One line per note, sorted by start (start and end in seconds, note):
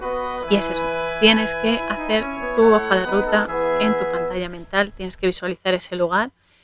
0.00 0.44 B3
0.00 0.42 F#4
0.00 2.17 B4
0.00 0.46 D#5
0.42 1.75 E3
0.42 3.03 E4
0.42 2.61 G#5
1.77 1.96 E4
1.96 2.18 D#4
2.19 2.39 C#4
2.19 3.06 C#5
2.39 2.61 B3
2.61 3.02 A3
2.61 3.47 F#5
3.02 3.46 B3
3.02 3.49 D#4
3.02 3.26 B4
3.26 3.46 A4
3.46 4.34 E3
3.46 4.37 B3
3.46 4.33 G#4
3.46 4.34 E5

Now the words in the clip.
Y es eso, tienes que hacer tu hoja de ruta en tu pantalla mental, tienes que visualizar ese lugar